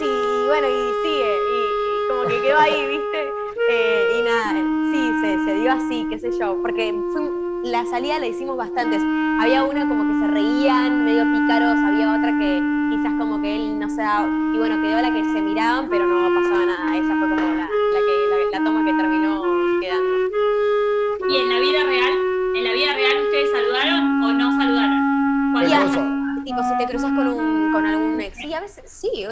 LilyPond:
\new Staff \with { instrumentName = "clarinet" } { \time 4/4 \tempo 4 = 68 gis'1 | ais'4 dis'2 f'4~ | f'2 dis'4 d'4~ | d'1 |
dis'2 f'4 dis'4 | gis'4 dis'4 f'8 fis'8 gis'4 | fis'2 gis'4 cis'4~ | cis'2 b8 cis'8 dis'4 | }